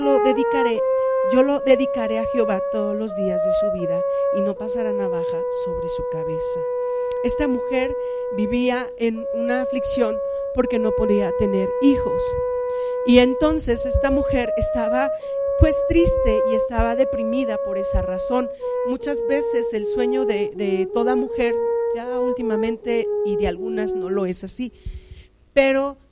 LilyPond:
\new Staff \with { instrumentName = "horn" } { \time 4/4 \tempo 4 = 79 gis'8 ais'8 c''4 cis''2 | dis''4 cis''4 b'2~ | b'1 | cis''2 b'2~ |
b'2 cis''4 dis''4 | cis''4 c''4 cis''2~ | cis''8 b'8 ais'4 gis'4 fis'8 gis'8 | ais'4 b'8 a'8 gis'4 fis'4 | }